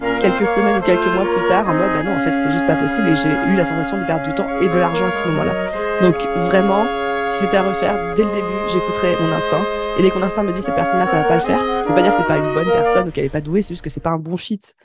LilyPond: <<
  \new Staff \with { instrumentName = "flute" } { \time 4/4 \tempo 4 = 147 f''2 c''4 cis''4 | dis''4 f''2.~ | f''1~ | f''4 dis''2 f''4~ |
f''1 | dis''1~ | dis''2 f''4 fis''4 | gis''8 fis''8 f''4 dis''4 f''4 | }
  \new Staff \with { instrumentName = "oboe" } { \time 4/4 ais'8 c''8 cis''4 c''4 ais'4 | gis'1~ | gis'2. cis''4~ | cis''2 c''4 cis''4~ |
cis''1 | c''1~ | c''2 cis''2 | dis''4 ais'4. dis''4 d''8 | }
  \new Staff \with { instrumentName = "clarinet" } { \time 4/4 cis'8 c'8 ais4 f'2 | dis'4 cis'2.~ | cis'2. gis'4 | ais'2 gis'2~ |
gis'1~ | gis'1~ | gis'2. ais'4 | gis'2 fis'4 ais'4 | }
  \new Staff \with { instrumentName = "bassoon" } { \time 4/4 ais,4 ais4 a4 ais4 | c'4 cis'2 cis4~ | cis2 cis'4. c'8 | ais8 gis8 fis4 gis4 cis4~ |
cis1 | gis1~ | gis2 cis'4 c'8 ais8 | c'4 d'4 dis'4 ais4 | }
>>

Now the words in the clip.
quelques semaines ou quelques mois plus tard, en mode, bah non, en fait, c'était juste pas possible. Et j'ai eu la sensation de perdre du temps et de l'argent à ces moments-là. Donc, vraiment, si c'était à refaire, dès le début, j'écouterais mon instinct. Et dès que mon instinct me dit cette personne-là, ça va pas le faire, ça veut pas dire que c'est pas une bonne personne ou qu'elle est pas douée, c'est juste que c'est pas un bon fit